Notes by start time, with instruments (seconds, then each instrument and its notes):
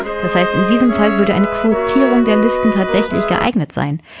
0.00 bassoon G#3, clarinet G#4, oboe C5, flute D#5
0.87 bassoon C#4, oboe C#5, flute E5
1.29 bassoon G#3, oboe B4
1.69 bassoon A#3, clarinet F#4, oboe C#5
2.22 bassoon B3, oboe B4, flute D#5
2.87 bassoon A#3
3.08 bassoon G#3, clarinet G#4, flute E5